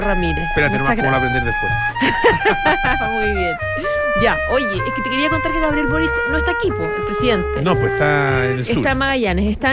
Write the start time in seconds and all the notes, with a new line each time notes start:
0.00 G#5
0.97 G5
1.44 G#5
1.94 A#5
2.39 G5
3.34 F5
3.58 D#5
3.83 D5
4.30 D#5
4.51 D5
4.78 C5
5.71 A#4
6.69 G#4
7.66 G4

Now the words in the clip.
Ramírez. Espérate nomás cómo lo aprender después. Muy bien. Ya, oye, es que te quería contar que Gabriel Boric no está aquí, po, el presidente. No, pues está en el sur. Está en Magallanes, está